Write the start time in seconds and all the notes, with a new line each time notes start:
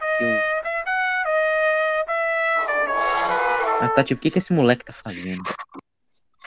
0.00 D#5
0.64 E5
0.86 F#5
1.25 D#5
2.07 E5
2.67 D5
2.87 C#5
3.29 B4
3.66 A4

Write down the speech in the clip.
Que eu. Ah, tá, tipo, o que que esse moleque tá fazendo?